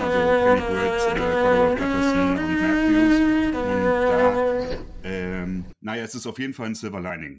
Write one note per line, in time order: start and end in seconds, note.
0.00 0.58 B3
0.58 1.17 A#3
1.18 1.77 B3
1.79 2.36 C#4
2.36 3.53 D#4
3.53 4.71 B3